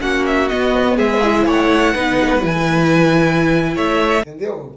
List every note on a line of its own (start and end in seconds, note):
0.00 0.50 A#3
0.00 0.48 C#4
0.00 0.96 F#4
0.00 0.25 F#5
0.26 0.48 E5
0.48 1.22 B3
0.48 0.98 B3
0.48 0.96 D#5
0.96 1.46 G#3
0.96 1.44 G#4
0.96 1.46 E5
1.23 1.95 E4
1.46 1.95 A3
1.46 1.93 C#5
1.46 2.45 F#5
1.93 2.43 B3
1.93 2.39 D#4
1.93 3.74 B4
2.39 3.76 E3
2.39 4.21 E4
2.39 3.77 G#5
3.75 4.24 A3
3.75 4.23 C#5
3.75 4.24 E5